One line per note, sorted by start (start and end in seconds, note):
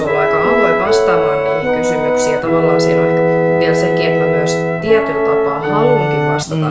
0.00 0.40 C#4
0.00 1.65 E4
0.00 0.83 G#4
0.06 0.85 E5
0.43 0.83 B3
0.85 1.61 A3
0.85 1.63 C#5
0.85 2.45 F#5
1.61 2.41 B3
1.61 2.44 D#4
1.61 2.43 B4
2.43 4.83 E3
2.43 4.83 B3
2.43 4.81 G#4
2.43 5.62 E5
4.81 5.63 A3
4.81 5.64 C#4
4.81 6.41 A4
5.62 6.43 D3
5.62 6.43 D4
5.62 6.42 F#5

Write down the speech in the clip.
ollut aika avoin vastaamaan niihin kysymyksiin ja tavallaan siinä on ehkä vielä sekin, että mä myös tietyllä tapaa halunkin vastata